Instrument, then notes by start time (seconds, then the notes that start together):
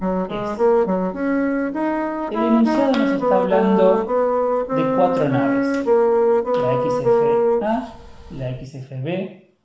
bassoon
0.00 F#3
0.28 G#3
0.57 A#3
0.86 F#3
1.13 C#4
1.73 D#4
2.33 E4
2.64 D#4
2.90 C#4
3.18 B3
3.49 A3
4.06 B3
4.68 C4
5.28 C#4
5.84 A#3
6.43 B3
7.03 A#3